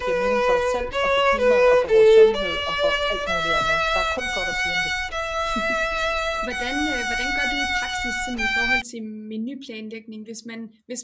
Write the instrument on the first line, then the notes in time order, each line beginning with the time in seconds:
violin
0.00 B4
0.92 C#5
1.38 B4
1.88 A4
2.34 D5
3.26 E5
4.17 F#5
5.11 E5
6.50 F#5
8.38 G5